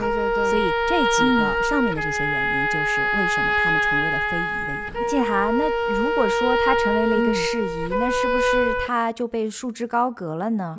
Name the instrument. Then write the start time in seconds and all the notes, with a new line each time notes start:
oboe
0.00 A#4
1.95 G#4
4.94 A#4
7.90 B4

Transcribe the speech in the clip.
对对对。所以这几个上面的这些原因，就是为什么他们成为了非遗的一个原因。静涵，那如果说它成为了一个事宜，那是不是它就被束之高阁了呢？